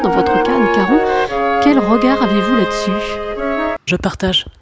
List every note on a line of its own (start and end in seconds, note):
0.00 0.86 A#3
0.00 0.26 C#4
0.00 0.21 A#4
0.00 0.44 F#5
0.25 0.42 D#4
0.25 0.44 C5
0.42 0.84 F4
0.42 1.06 C#5
0.42 0.85 G#5
0.85 1.27 D#3
0.85 1.27 F#4
0.85 1.27 F#5
1.07 1.27 C5
1.27 1.68 C#3
1.27 3.77 G#4
1.27 1.69 C#5
1.27 1.71 F5
1.68 3.35 G#3
1.68 3.35 C5
1.68 3.37 D#5
3.35 3.56 C#4
3.35 3.77 C#5
3.35 3.77 E5
3.56 3.77 D#4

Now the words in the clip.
Dans votre cas, Anne Caron, quel regard avez-vous là-dessus? Je partage